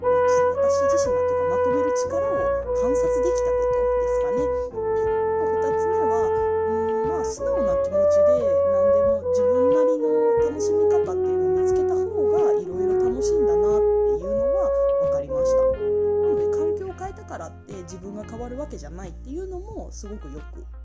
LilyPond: \new Staff \with { instrumentName = "horn" } { \time 4/4 \tempo 4 = 114 b'4 cis''4 b'2 | cis''4 b'2.~ | b'4 a'2.~ | a'2 cis''4 d''4 |
cis''4. b'4. ais'4 | gis'4 fis'2 gis'4 | fis'4 gis'2 cis''4~ | cis''4 c''4 gis'2 | }